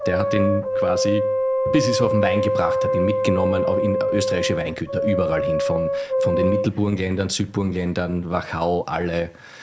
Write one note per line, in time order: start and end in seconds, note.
0.00 0.62 C#5
0.63 4.85 C5
4.85 6.09 C#5
6.09 6.71 C5